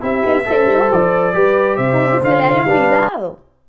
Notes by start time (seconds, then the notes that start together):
0.00 C4 E4 G4 E5
0.24 B3
0.45 A3 A4 C5
0.65 G3
0.91 F3 D5
1.33 G3 G4 B4
1.76 C3 C5 E5
2.21 D3 F4 F5
2.64 G3 D4 B4